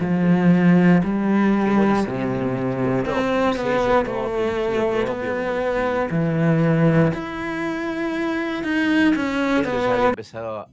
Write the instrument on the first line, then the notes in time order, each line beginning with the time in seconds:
cello
0.00 F3
1.04 G3
2.06 C3
3.05 C4
3.55 B3
4.05 A3
5.07 B3
6.10 E3
7.13 E4
8.63 D#4
9.15 C#4
9.64 B3